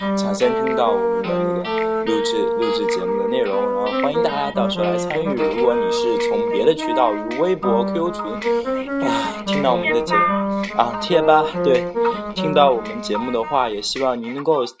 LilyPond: \new Staff \with { instrumentName = "bassoon" } { \time 4/4 \tempo 4 = 146 g4 a4 ais4 f4 | a4 ais2.~ | ais8 b4 c'8 ais8 gis8 g8 f8~ | f8 dis16 g16 dis8 ais2~ ais8~ |
ais8 dis'2 g4 gis8~ | gis8 ais8 c'8 cis'4 gis8 g8 f8 | dis8 f8 g4 gis4 dis4 | f4 ais8 gis8 fis4 gis4 | }